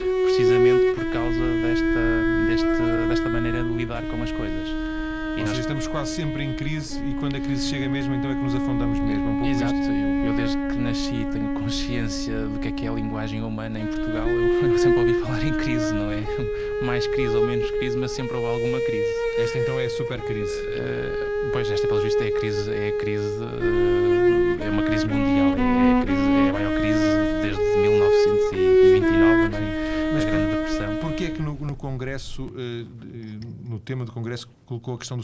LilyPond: \new Staff \with { instrumentName = "viola" } { \time 4/4 \tempo 4 = 61 fis'4 e'2. | dis'2. cis'4~ | cis'1~ | cis'2 dis'8 f'4 dis'8~ |
dis'8 gis'2 ais'4.~ | ais'8 gis'2.~ gis'8 | f'4 dis'8 cis'8 b8 cis'8 dis'4 | gis'4 fis'8 e'8 dis'2 | }